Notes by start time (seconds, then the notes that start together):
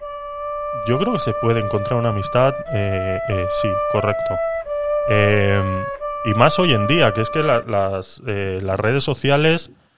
0.00 D5
2.64 E5
3.30 D5
3.96 E5
4.64 D5
5.30 C#5
5.99 D5